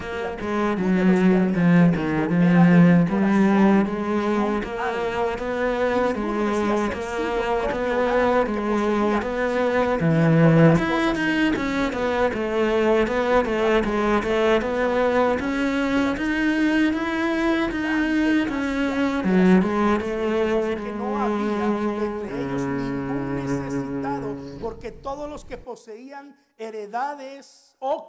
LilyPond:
\new Staff \with { instrumentName = "cello" } { \time 4/4 \tempo 4 = 78 ais8 gis8 fis4 f8 dis8 f4 | g4 gis4 ais4 b4 | gis4 ais4 b4 gis4 | b4 e4 e'8 dis'8 cis'8 b8 |
a4 b8 a8 gis8 a8 b4 | cis'4 dis'4 e'4 dis'4 | cis'4 fis8 gis8 a4 gis4~ | gis4 cis2. | }